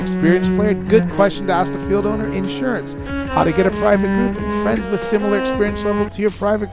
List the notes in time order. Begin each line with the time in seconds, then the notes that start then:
0.00 F#3
0.87 F3
1.10 D#3
1.32 C#3
3.06 C#4
3.27 C4
3.48 A#3
3.69 G#3
3.94 G3
4.33 G#3
4.78 A#3
5.20 C4
5.68 G#3